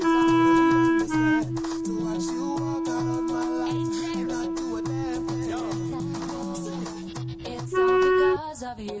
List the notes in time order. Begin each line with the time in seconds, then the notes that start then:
0.00 E4
1.07 D#4
1.41 E4
7.72 F#4